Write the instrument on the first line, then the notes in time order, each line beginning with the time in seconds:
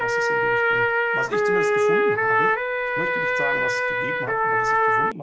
trumpet
0.00 A#4
1.31 G#4
2.16 A4
2.56 B4
4.27 A4